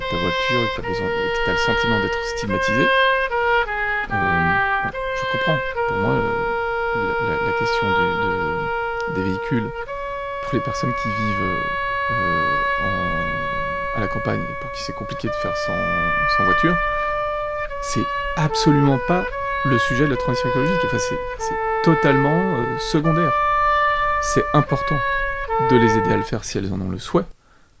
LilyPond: \new Staff \with { instrumentName = "oboe" } { \time 4/4 \tempo 4 = 73 c''4 ais'2 c''4 | ais'8 gis'8 g'4 c''4 ais'4~ | ais'1 | cis''1~ |
cis''2~ cis''8 d''4.~ | d''4. cis''4 a'8 b'8 cis''8~ | cis''8 b'4. a'2 | d''2 cis''4 a'4 | }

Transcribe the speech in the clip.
ta voiture et que tu as, le sentiment d'être stigmatisé, euh, bon, je comprends. Pour moi, la, question des véhicules pour les personnes qui vivent euh, à la campagne et pour qui c'est compliqué de faire sans, sans voiture, c'est absolument pas le sujet de la transition écologique. Enfin, c'est totalement euh, secondaire. C'est important de les aider à le faire si elles en ont le souhait.